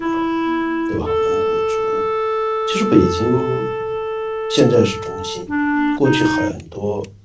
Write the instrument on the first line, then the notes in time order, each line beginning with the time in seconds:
clarinet
0.00 E4
1.02 A4
5.47 D4
6.01 D#4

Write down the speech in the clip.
嘛，对吧？蒙古族，其实北京现在是中心，过去很多